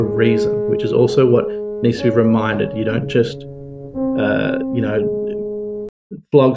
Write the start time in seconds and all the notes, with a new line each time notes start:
0.00 G#3
1.97 C#4
2.96 C#3
3.93 C4
4.90 G#3